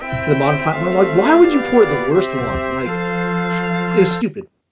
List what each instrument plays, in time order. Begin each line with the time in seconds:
0.00 cello C4, trombone E4, trumpet E5, violin G5
0.71 cello A3, trombone C4, violin F5
1.41 cello B3, trombone G4, trumpet D5
2.10 cello C4, trumpet C5, violin E5
2.84 cello F3, trombone A4, violin F5